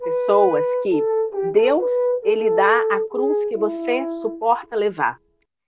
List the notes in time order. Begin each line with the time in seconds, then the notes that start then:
0.00 B4
0.90 A4
1.32 G4
1.55 A4
1.79 B4
2.22 A4
3.11 G#4
3.54 E4